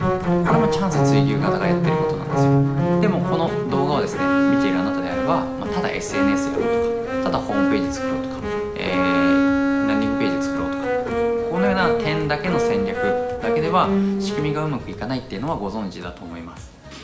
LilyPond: \new Staff \with { instrumentName = "double bass" } { \time 4/4 \tempo 4 = 130 fis8 f8 dis4 cis4 fis8 f8 | dis4 cis4 f4 fis8 gis8 | fis8 gis8 cis'2 c'4~ | c'16 gis4 cis'4 ais4 c'8.~ |
c'16 cis'4 c'4 gis4 cis'8.~ | cis'2.~ cis'8 b8 | ais4 b8 ais8 gis4 ais4 | b4 ais8 gis8 g4 gis4 | }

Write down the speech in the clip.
これもチャンス追求型がやってることなんですよ。でもこの動画をですね見ているあなたであれば、まあ、ただ SNS やろうとか ただホームページ作ろうとか、えー、ランディングページ作ろうとかこのような点だけの戦略だけでは仕組みがうまくいかないっていうのはご存知だと思います。